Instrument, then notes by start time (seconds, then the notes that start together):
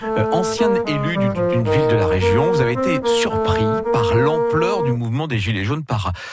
bassoon
0.01 A3
0.57 A#3
0.84 G#3
1.14 G3
1.34 F3
1.64 D#3
2.20 A#3
2.74 C4
3.02 A#3
3.28 A3
3.83 A#3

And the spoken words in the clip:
euh, ancien élu d'une ville de la région, vous avez été surpris par l'ampleur du mouvement des Gilets jaunes, par,